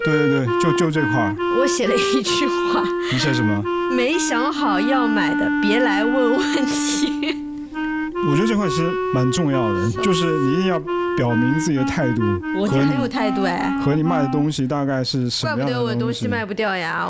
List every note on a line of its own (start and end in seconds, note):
0.00 0.43 A#4
0.44 0.89 F4
0.91 1.35 D#4
1.35 1.80 F4
1.82 2.23 G4
2.23 3.14 F4
3.16 3.61 D#4
3.61 4.06 F4
4.09 4.52 D#4
4.52 7.68 D4
7.70 8.11 D#4
8.11 8.56 F4
8.57 9.48 F#4
9.48 9.92 F4
9.92 10.82 F#4
10.83 11.25 F4
11.25 11.70 D#4
11.72 11.94 C#4
11.96 12.17 D#4
12.17 12.39 F4
12.39 12.61 D#4
12.64 13.09 C#4
13.09 13.54 C4
13.54 13.99 C#4
14.00 14.45 C4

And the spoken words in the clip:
对对对，就就这块儿，我写了一句话：你写什么？没想好要买的，别来问问题。我觉得这块其实蛮重要的，就是你一定要表明自己的态度我这很有态度哎，和你卖的东西大概是什么样的怪不得我的东西西卖不掉呀！